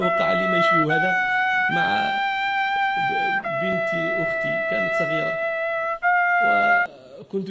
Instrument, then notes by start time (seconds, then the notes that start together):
trumpet
0.00 E5
0.88 F#5
1.70 G5
3.43 E5
6.02 F5